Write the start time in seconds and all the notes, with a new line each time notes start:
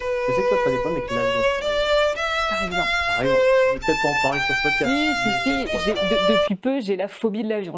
0.00 B4
1.08 C#5
1.61 D5
2.15 E5
2.71 F5
3.22 C5
3.82 A5
4.31 G5
4.83 F5
5.66 D#5
5.95 D5